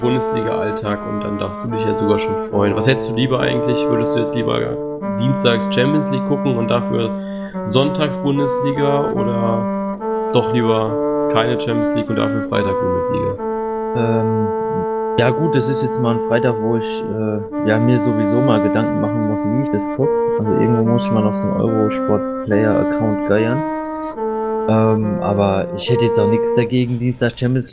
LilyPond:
\new Staff \with { instrumentName = "bassoon" } { \time 4/4 \tempo 4 = 72 a4 gis4 a4 a,4 | d2 g2~ | g4 fis4 b8 a8 g4 | a4 d4 d'8 cis'8 b4 |
a1~ | a4 d'2. | ais8 a8 g4 c'4 d'4 | dis'4 a4 f4 ais4 | }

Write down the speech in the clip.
Bundesliga-Alltag und dann darfst du dich ja sogar schon freuen. Was hättest du lieber eigentlich? Würdest du jetzt lieber Dienstags Champions League gucken und dafür Sonntags Bundesliga oder doch lieber keine Champions League und dafür Freitag Bundesliga? Ähm, ja gut, das ist jetzt mal ein Freitag, wo ich äh, ja mir sowieso mal Gedanken machen muss, wie ich das gucke. Also irgendwo muss ich mal noch so einen Eurosport-Player-Account geiern. Ähm, aber ich hätte jetzt auch nichts dagegen, Dienstag Champions